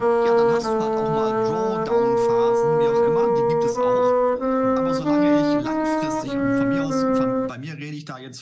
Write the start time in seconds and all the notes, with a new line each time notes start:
0.00 A#3
0.62 A3
1.88 A#3
3.74 B3
4.39 C4
5.03 D4
5.62 D#4
6.25 C#4
6.87 C4